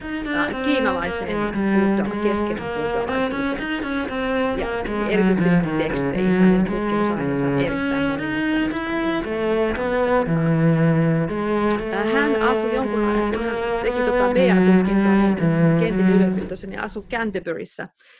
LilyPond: \new Staff \with { instrumentName = "cello" } { \time 4/4 \tempo 4 = 117 dis'8 d'8 c'4 ais8 gis8 g4 | gis4 ais4 c'8 cis'8 dis'8 cis'8 | c'4 ais8 gis8 fis8 f8 dis8 cis8 | fis4 gis4 cis4 cis'4 |
dis'4 e'4 a4 b4 | e2 gis4 a4~ | a4 gis4 ais4 b4 | fis4 g4 e4 fis4 | }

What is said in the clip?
kiinalaiseen buddala, keskeään buddalaisuuteen ja erityisesti niihin teksteihin. Hänen tutkimusaiheensa on erittäin monimutkainen, josta en ymmärrä mitään, mutta tota, hän asui jonkun, kun hän teki tota BA-tutkintoa niin Kentin yliopistossa, niin asui Canterburyssä.